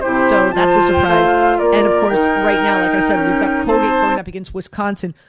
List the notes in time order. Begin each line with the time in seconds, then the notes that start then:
0.00 C3 E4 G4 C5
0.51 F3 F4 C5 A5
0.92 G5
1.06 A3 F5
1.57 A#3 A#4 D5
2.09 D#3 D#4 G5
2.63 D#4
3.14 C#4
3.66 C4 C5 A5